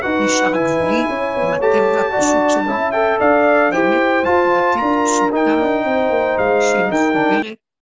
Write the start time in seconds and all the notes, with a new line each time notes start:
0.00 D#4 F#4 B4 F#5
0.52 E4 G#5
0.80 D#4
1.09 C#4 C#5
1.36 B3
1.59 A3 G4 A5
2.11 F#4 D5
2.18 D4
2.65 C#4 E4 E5
2.91 A4 G5
3.19 D4 D5 F5
3.71 E4 G4 C5 G5
4.24 F4 A5
4.77 D4 A#4 A#5
5.32 D#4 G5
5.59 D4
5.84 C4 C5
6.09 A#3
6.37 G#3 F5
6.89 D#4 A#4 G5
7.13 D4